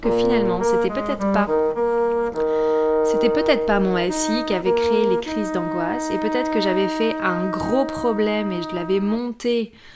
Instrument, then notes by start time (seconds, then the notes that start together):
bassoon
0.03 A#2
0.59 A#3
0.88 G#3
1.18 G3
1.46 D#3
1.74 A#3
2.32 D#3
4.07 D#4
4.64 A#3
5.25 D#4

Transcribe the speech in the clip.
que finalement, c'était peut-être pas c'était peut-être pas mon SI qui avait créé les crises d'angoisse et peut-être que j'avais fait un gros problème et je l'avais monté